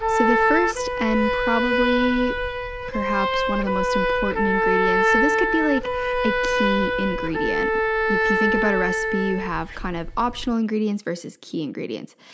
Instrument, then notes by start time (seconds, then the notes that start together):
oboe
0.00 A4
0.75 B4
2.92 C5
3.65 B4
4.34 A4
5.83 B4
7.33 A4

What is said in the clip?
So, the first and probably perhaps one of the most important ingredients, so this could be like a key ingredient. If you think about a recipe, you have kind of optional ingredients versus key ingredients.